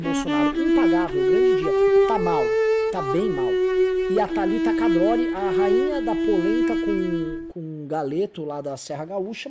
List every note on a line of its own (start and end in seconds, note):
0.03 0.27 C#4
0.27 0.54 D4
0.54 1.08 E4
1.08 1.62 F#4
1.62 2.14 G4
2.14 2.95 A4
2.95 3.18 G4
3.18 4.25 F#4
4.29 5.36 E4
5.37 5.91 F#4
5.91 7.51 E4